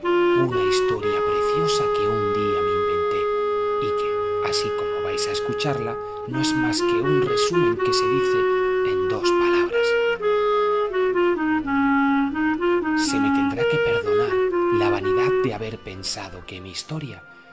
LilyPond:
\new Staff \with { instrumentName = "clarinet" } { \time 4/4 \tempo 4 = 124 f'4 fis'4 gis'2~ | gis'1~ | gis'1~ | gis'4 dis'4 f'8 fis'8 gis'8 f'8 |
fis'2. f'4 | ais'4 gis'4. fis'8 f'8 dis'8 | cis'4. dis'8 f'8 dis'8 cis'4 | ais'4 gis'8 fis'8 f'4 fis'4 | }